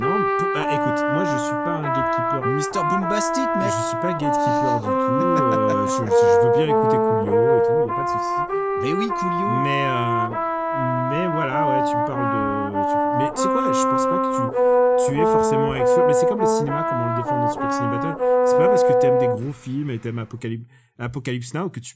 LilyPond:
\new Staff \with { instrumentName = "trombone" } { \time 4/4 \tempo 4 = 99 g'4 d'2 e'4 | g'8 f'8 e'2 d'4 | c'2 ais4 a4 | ais4 f'4 g'4 f'4~ |
f'4 e'2 d'4 | cis'4 d'4 c'2 | b4 a4 b4 a8 e'8~ | e'8 d'8 cis'4 b2 | }